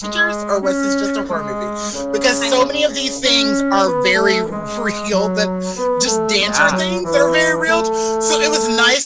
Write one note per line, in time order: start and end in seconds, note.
0.02 0.61 G#3
0.61 1.25 C#4
1.29 1.92 G#3
1.92 3.20 C#3
3.22 3.84 C#4
3.84 4.13 B3
4.13 4.45 A3
4.51 5.11 G#3
5.11 5.75 F#3
5.75 6.05 B3
6.05 6.37 A3
6.39 6.69 G#3
6.69 7.01 F#3
7.02 7.66 E3
7.66 8.94 A3